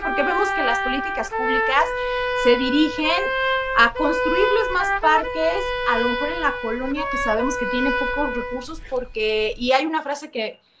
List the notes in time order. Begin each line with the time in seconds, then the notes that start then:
0.00 G4
1.31 A4
1.76 B4
3.02 C5
3.95 B4
4.77 G4
5.02 A4
5.22 B4
6.95 C#5
7.37 B4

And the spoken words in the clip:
Porque vemos que las políticas públicas se dirigen a construirles más parques, a lo mejor en la colonia que sabemos que tiene pocos recursos, porque, y hay una frase que,